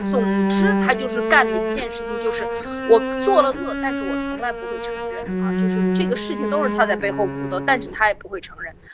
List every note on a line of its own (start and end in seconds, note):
0.00 0.87 G3
0.91 1.78 A3
1.79 2.63 A#3
2.63 3.50 C4
3.55 4.38 C#4
4.38 5.25 A#3
5.26 6.12 F#3
6.12 6.99 G#3
6.99 7.86 C#3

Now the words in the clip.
总之他就是干的一件事情，就是我做了恶，但是我从来不会承认啊，就是这个事情都是他在背后鼓捣，但是他也不会承认。